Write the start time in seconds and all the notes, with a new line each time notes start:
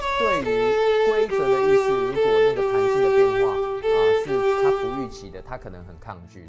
0.00 C#5
0.44 A4
1.29 G4
2.15 A4
2.56 G4
3.81 A4
4.27 G4